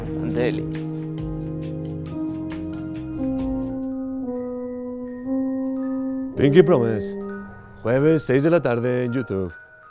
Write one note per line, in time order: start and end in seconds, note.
0.00 2.11 D#3
2.11 3.16 D#4
3.17 4.22 C4
4.22 5.24 B3
5.24 6.30 C4
6.35 7.40 G3